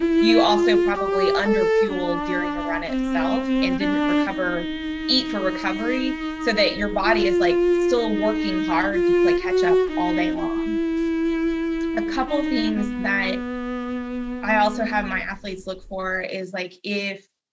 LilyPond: \new Staff \with { instrumentName = "viola" } { \time 4/4 \tempo 4 = 126 e'4 f'4 g'4 a'4 | d'2 c'2 | d'4 dis'2.~ | dis'2~ dis'8. f'4~ f'16~ |
f'8. dis'2 f'4 fis'16~ | fis'8. dis'4 e'2~ e'16~ | e'4.~ e'16 dis'4 b4~ b16~ | b1 | }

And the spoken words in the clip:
you also probably under fueled during the run itself and didn't recover, eat for recovery so that your body is like still working hard to play catch up all day long. A couple things that I also have my athletes look for is like if